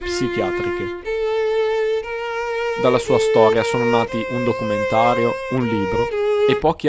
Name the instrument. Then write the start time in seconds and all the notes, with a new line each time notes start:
violin
0.00 F4
1.04 A4
2.02 A#4
3.06 A4
3.56 A#4
4.07 C5
5.60 A#4
6.11 G#4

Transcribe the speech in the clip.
psichiatriche. Dalla sua storia sono nati un documentario, un libro e pochi